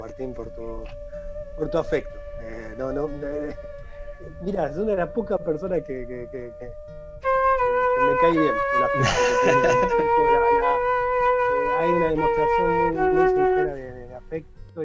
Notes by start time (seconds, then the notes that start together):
0.00 D5
7.23 C5
7.57 B4
8.35 C#5
9.14 B4
9.89 A#4
10.61 B4
12.17 A#4
12.94 F#4